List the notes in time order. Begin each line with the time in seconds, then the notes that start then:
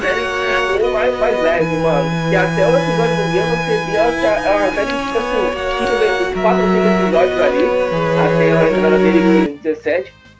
0.00 A#3 F#4 C#5 F#5
0.80 B3 B4 D#5
1.58 E3 E4 G#5
3.93 E4
4.35 D#4
4.74 C#4 C#5
5.14 B3
5.52 A#3 F#4 F#5
6.34 F#3 A#4 E5
7.12 B3 B4 D#5
7.53 C#5
7.91 E3 G#4
8.69 F#3 F#4 A#4
9.11 E4